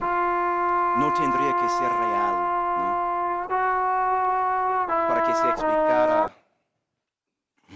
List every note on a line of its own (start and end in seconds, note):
0.00 3.49 F4
3.49 4.88 F#4
4.88 5.58 E4
5.58 6.28 D#4